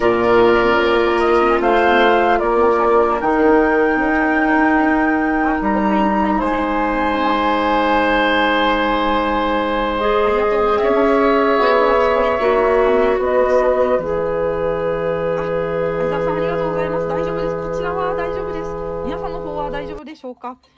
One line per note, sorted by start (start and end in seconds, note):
0.00 0.78 A#2
0.00 3.20 F4
0.00 1.59 A#4
0.00 1.19 D5
0.78 1.58 A#3
1.19 1.59 D#5
1.60 2.40 A3
1.60 2.39 C5
1.60 2.39 F5
2.39 3.20 A#3
2.39 6.39 A#4
2.39 3.19 D5
3.20 3.99 D#3
3.20 10.00 D#4
3.20 5.61 G5
3.99 5.59 D#4
5.61 6.41 G3
5.61 6.40 A#5
6.39 10.81 G#3
6.39 10.79 C5
6.39 9.99 G#5
9.99 12.39 G#4
9.99 10.78 D#5
10.78 11.59 C#4
10.78 13.19 C#5
10.78 13.18 E5
11.59 12.39 B3
12.39 13.18 A#3
12.39 13.99 F#4
13.18 13.98 B3
13.18 19.99 B4
13.18 14.00 D#5
13.98 19.98 E3
13.98 19.99 G#4
13.98 19.99 E5